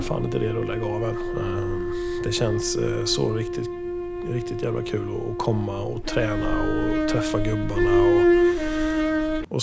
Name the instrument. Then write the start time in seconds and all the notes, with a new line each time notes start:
viola
0.00 F4
6.06 D#4
7.75 F4
8.56 D#4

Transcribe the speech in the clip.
fan inte redo att lägga av än. Ehm, det känns eh, så riktigt, riktigt jävla kul att komma och träna och träffa gubbarna. Och, och